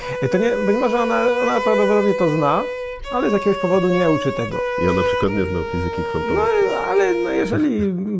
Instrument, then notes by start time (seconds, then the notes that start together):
violin
0.00 B4
3.03 C#5
4.51 B4
5.26 A#4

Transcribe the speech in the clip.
To nie, być może ona, ona prawdopodobnie to zna, ale z jakiegoś powodu nie uczy tego. Ja na przykład nie znam fizyki kwantowej. No, ale no, jeżeli